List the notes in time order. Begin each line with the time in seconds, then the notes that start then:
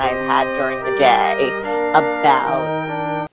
0.00 C4 G4 C5 D#5
0.81 G3 A#4 D5
1.23 D#5
1.62 A#3 D4 F5
2.44 D#3 D#4 G5
2.87 D4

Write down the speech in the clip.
I've had during the day about